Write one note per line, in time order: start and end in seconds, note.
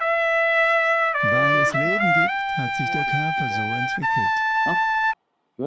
0.00 1.13 E5
1.13 1.70 D5
1.73 1.99 E5
1.99 2.28 F5
2.28 3.99 G5
4.01 5.14 A5